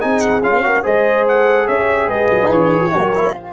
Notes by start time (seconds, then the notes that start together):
0.00 C4 D#4 G#4 G#5
0.20 F#5
0.41 C#4 F4 F5
0.63 F#4 A#4
0.83 G#3 G#4 C5 D#5
1.27 F#5
1.66 C#4 C#5 E5
2.07 G#3 B4 D#5
2.30 F#3
2.49 E3 C#5
2.91 F#3 F#4 A#4
3.14 E4